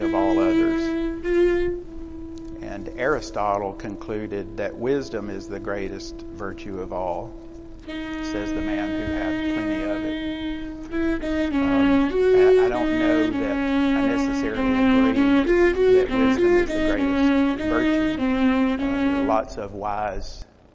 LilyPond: \new Staff \with { instrumentName = "viola" } { \time 4/4 \tempo 4 = 99 e'2 f'4 e'4~ | e'1~ | e'1~ | e'4 dis'2.~ |
dis'2 e'8 dis'8 cis'4 | fis'4 dis'4 cis'2 | c'4 cis'8 f'8 fis'8 c'8 f'8 dis'8 | cis'4 dis'4 c'4 cis'4 | }